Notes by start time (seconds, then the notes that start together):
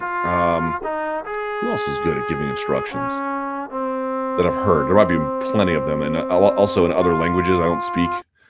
0.00 F4
0.83 D#4
1.25 G#4
2.90 C#4
3.69 C4
7.00 F4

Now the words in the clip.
Um, who else is good at giving instructions that I've heard? There might be plenty of them, and uh, also in other languages I don't speak,